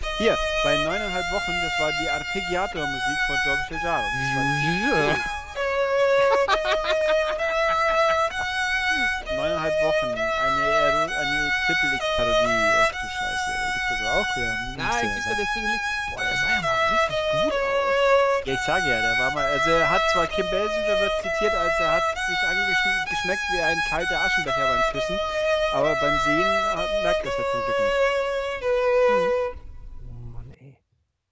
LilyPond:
\new Staff \with { instrumentName = "violin" } { \time 4/4 \tempo 4 = 65 dis''4 f''2 fis''4 | gis''2 cis''4 dis''4 | e''4 fis''4 dis''4 e''4 | fis''4 dis''8 e''8 fis''2 |
gis''4. fis''8 e''8 dis''8 cis''4 | fis''4 e''4 dis''4 e''4 | fis''4 gis''4 fis''8 e''8 dis''4 | e''4 dis''8 cis''4. b'4 | }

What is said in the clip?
Hier, bei neuneinhalb Wochen, das war die Arpeggiator-Musik von Jean-Michel Jarre. Das war die- neuneinhalb Wochen, eine, eine Triple X-Parodie. Ach du Scheiße. Gibt's das auch? Ja, Nein, ja kriegt er sein. das bitte nicht. Boah, der sah ja mal richtig gut aus. Ja, ich sage ja, der war mal, also er hat zwar, Kim Basinger wird zitiert, als er hat sich angeschmeckt wie ein kalter Aschenbecher beim Küssen, aber beim Sehen äh, merkt man es ja zum Glück nicht. Hm. Oh Mann, ey.